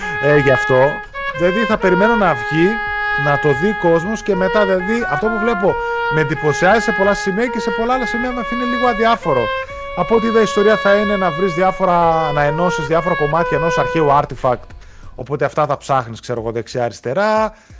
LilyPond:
\new Staff \with { instrumentName = "oboe" } { \time 4/4 \tempo 4 = 135 gis'2~ gis'8 cis''8 c''4 | ais'4 gis'2.~ | gis'4.~ gis'16 ais'4 gis'8 fis'8 f'16~ | f'8. ais'4. gis'4.~ gis'16~ |
gis'8. ais'4 gis'4 cis''4~ cis''16~ | cis''8. c''4 cis''2~ cis''16~ | cis''2. b'4 | ais'4 cis''4 b'2 | }